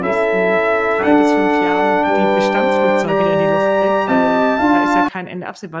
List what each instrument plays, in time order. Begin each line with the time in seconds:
0.00 tuba C#4, trombone E4, horn A4, trumpet E5
1.02 trombone D4, tuba D4, trumpet F#5
2.04 tuba G3, horn B4, trumpet G5
2.54 horn C5
3.07 trombone G4, horn D5, trumpet A#5
4.07 tuba C4, horn D#5, trumpet A5
4.58 tuba D4, trombone F4, horn F5